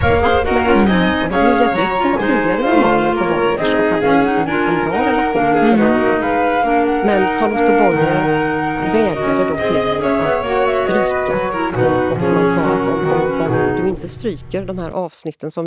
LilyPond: <<
  \new Staff \with { instrumentName = "flute" } { \time 4/4 \tempo 4 = 138 f''4 fis''4 gis''4 f''4 | ais''4 gis''4 f''4~ f''16 cis''8.~ | cis''16 dis''4 f''8 fis''8 gis''4 fis''8.~ | fis''16 f''4 dis''4 f''4. fis''16~ |
fis''4~ fis''16 f''4 fis''4.~ fis''16~ | fis''4 dis''2 e''4 | fis''8 e''8 dis''4 cis''4 b'4 | cis''4 ais'4 b'4 gis'4 | }
  \new Staff \with { instrumentName = "violin" } { \time 4/4 cis''8 c''8 ais'4 dis''4 cis''4~ | cis''4 c''2~ c''16 ais'8.~ | ais'16 gis'2 ais'4.~ ais'16~ | ais'8. gis'8 fis'4 b'4 ais'8.~ |
ais'1~ | ais'2 dis''4 cis''4~ | cis''4. b'4 ais'8 fis'4 | gis'4 fis'2. | }
  \new Staff \with { instrumentName = "clarinet" } { \time 4/4 ais'8 gis'8 fis'8 f'8 dis'4 gis'4 | fis'8 f'8 dis'4 f'2~ | f'16 dis'4 cis'8 dis'8 f'4 dis'8.~ | dis'16 d'4 dis'2 d'8.~ |
d'16 dis'4 d'4 dis'4.~ dis'16~ | dis'4 fis'4 gis'2 | fis'2~ fis'8 e'8 dis'4 | cis'2 b8 cis'8 dis'4 | }
  \new Staff \with { instrumentName = "double bass" } { \time 4/4 ais4 dis'8 cis'8 c'4 cis'4 | fis4 gis4~ gis16 a4 ais8.~ | ais16 c'4 cis'4 d'4 dis'8.~ | dis'16 ais4 b8 ais8 gis4 ais8.~ |
ais16 dis'4 ais4 dis4.~ dis16~ | dis16 dis'4 cis'8. c'4 cis'8 b8 | ais4 b4 fis4 b,4 | f4 fis4 dis4 b,4 | }
>>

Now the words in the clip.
kontakt med. Mm. Hon hade ju gett ut sina tidigare romaner på Bonniers och hade en, en, en bra relation med Mm. Men Carl Otto Bonnier vädjade då till henne att stryka eh, och man sa att om, om, om du inte stryker de här avsnitten som